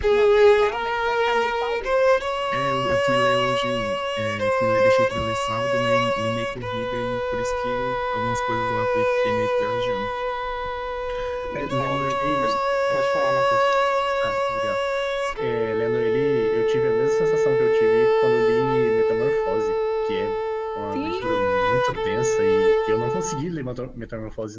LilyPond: \new Staff \with { instrumentName = "violin" } { \time 4/4 \tempo 4 = 82 gis'4 ais'4. c''8 cis''4~ | cis''2 c''4 cis''4~ | cis''4 b'2.~ | b'1 |
cis''1~ | cis''4 a'2.~ | a'1~ | a'4 b'4 a'2 | }